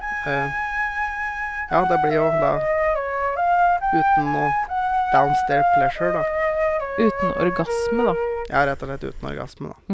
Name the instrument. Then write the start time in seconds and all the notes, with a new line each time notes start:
flute
0.00 G#5
1.68 F#5
2.09 E5
2.52 D#5
2.95 C#5
3.36 F5
3.80 G5
4.23 G#5
4.68 F#5
5.49 F5
5.95 D#5
6.79 C#5
7.65 A#4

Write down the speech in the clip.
uh, Ja, det blir jo da uten noe downstair pleasure, da. Uten orgasme, da. Ja, rett og slett uten orgasme, da.